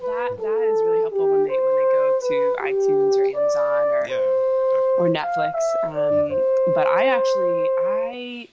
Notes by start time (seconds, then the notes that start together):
0.00 B4
0.38 A4
1.11 G4
1.48 C5
2.21 B4
2.60 G4
3.33 D5
4.08 C5
5.20 F5
5.54 E5
5.93 D5
6.30 C5